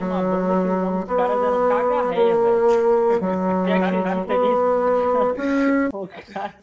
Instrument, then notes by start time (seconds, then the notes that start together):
bassoon
0.00 F#3
1.07 B3
2.14 A#3
3.20 F#3
4.27 B3
5.36 C#4